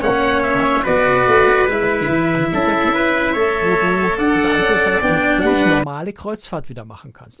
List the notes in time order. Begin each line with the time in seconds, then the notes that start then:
0.00 A#3 C#4 C#5 F#5
0.42 E5
0.83 B3 F#4 B4 D5
1.27 A3
1.67 G#3 E4 E5
2.08 E3
2.52 C#4 A4
2.94 B4
3.33 A3 A4 C#5
4.17 D4 D5 F#5
4.58 C#4
5.01 B3 D4 G5
5.40 G3 B4 F#5